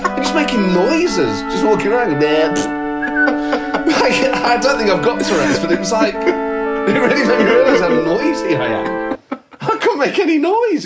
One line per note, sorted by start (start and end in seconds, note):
0.00 1.02 G3
0.00 0.54 B3
0.00 1.02 B4
0.00 2.03 E5
0.54 1.01 E4
1.01 2.06 A3
1.01 2.02 C#4
1.01 4.09 A4
2.03 3.07 D3
2.03 6.10 D4
2.03 5.10 F#5
3.07 3.58 D4
3.58 4.09 C#4
4.09 4.57 B3
4.09 6.12 B4
4.57 5.08 A3
5.12 6.12 G3
5.12 6.64 E5
6.10 7.13 A3
6.10 7.12 C#4
6.10 8.65 A4
6.64 8.17 D5
7.12 8.14 D3
7.12 8.14 F4
8.14 9.15 A3
8.14 9.15 E4
8.14 9.15 C5
8.65 9.15 G4